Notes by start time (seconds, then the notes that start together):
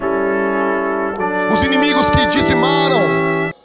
0.00 G3 C#4 E4 A4
1.14 F#3 D4 A4 D5
2.34 E3 G4 E5
2.94 C#4